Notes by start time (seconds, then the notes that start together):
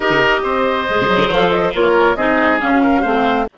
0.00 D#4 G4 A#4 D#5
0.43 C4 C5
0.89 G#3 G#4
1.08 F#3
1.31 F3 A4 F5
1.50 D#5
1.73 A#3 F4 A#4 C#5
2.15 C4 D#4 G#4 D#5
2.60 C#4 F5
2.82 A#4
3.01 A3 C4 C5